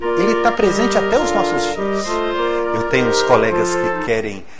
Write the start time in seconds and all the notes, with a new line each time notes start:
0.00 A#3 F4 A#4 D5
0.56 G3 G4 D#5
1.14 D3 F4 F5
1.74 G3 G4 D#5
2.03 A3 F4 C5
2.33 A#3 D5
2.63 A#4
2.89 D#3 G4 C5
3.48 F3 F4 A4
3.91 D#4